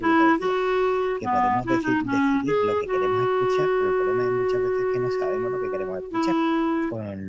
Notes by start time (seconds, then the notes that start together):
0.01 E4
0.38 F#4
1.22 B3
1.64 E4
1.82 D#4
2.04 C#4
2.44 G#4
2.85 F#4
6.11 E4